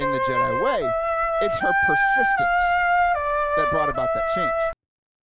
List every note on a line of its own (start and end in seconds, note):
0.00 0.79 C5
0.80 1.59 E5
1.59 2.36 G5
2.36 3.14 F5
3.14 3.93 D5
3.93 4.72 E5